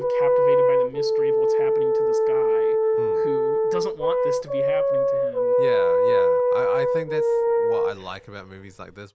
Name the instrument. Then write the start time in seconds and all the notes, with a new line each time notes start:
horn
0.00 B4
0.93 A4
3.99 B4
4.47 C#5
5.33 B4
7.07 A#4